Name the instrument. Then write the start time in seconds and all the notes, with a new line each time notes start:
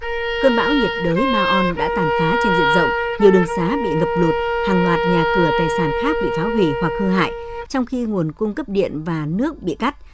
oboe
0.01 A#4
1.15 C5
1.75 A#4
3.18 A4
3.46 A#4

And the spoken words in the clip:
Cơn bão nhiệt đới Maon đã tàn phá trên diện rộng, nhiều đường xá bị ngập lụt, hàng loạt nhà cửa tài sản khác bị phá hủy hoặc hư hại, trong khi nguồn cung cấp điện và nước bị cắt.